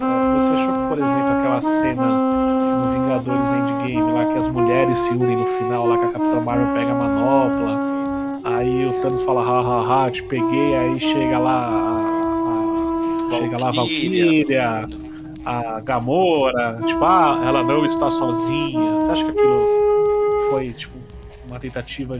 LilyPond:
\new Staff \with { instrumentName = "saxophone" } { \time 4/4 \tempo 4 = 93 c'4. cis'4 dis'8 c'4~ | c'4 cis'4 dis'4 f'4 | fis'4 f'8 dis'8 cis'2~ | cis'4 fis'2. |
e'4 dis'4 e'2~ | e'4 dis'2.~ | dis'2 e'2~ | e'4 dis'4 gis'2 | }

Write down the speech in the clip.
É, você achou que, por exemplo, aquela cena no Vingadores Endgame, lá que as mulheres se unem no final, lá que a Capitã Marvel pega a manopla, aí o Thanos fala, ha, ha, ha, te peguei, aí chega lá a. a chega lá a Valkyria, a Gamora, tipo, ah, ela não está sozinha. Você acha que aquilo foi, tipo, uma tentativa